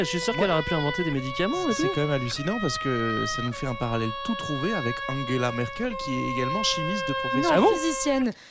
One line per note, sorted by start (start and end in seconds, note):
0.00 1.16 B4
1.16 2.33 C#5
2.35 3.51 D#5
3.51 5.86 C#5
5.89 8.24 C5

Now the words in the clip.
Je suis sûr qu'elle aurait pu inventer des médicaments et C'est quand même hallucinant parce que ça nous fait un parallèle tout trouvé avec Angela Merkel qui est également chimiste de profession. Non, Ah bon physicienne.